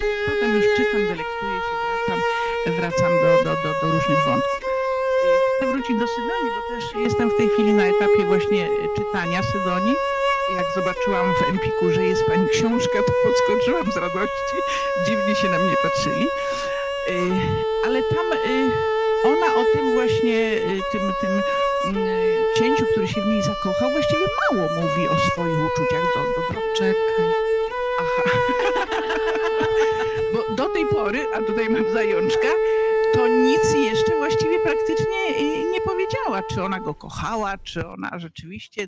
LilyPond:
\new Staff \with { instrumentName = "violin" } { \time 4/4 \tempo 4 = 52 gis'4 ais'4. c''8 cis''4 | c''4 ais'4 gis'2 | cis''4. b'8 a'4 b'4 | cis''2. a'4~ |
a'2 cis''4 a'4 | d''4. cis''8 b'4 a'4 | b'4 a'4. gis'8 a'4~ | a'1 | }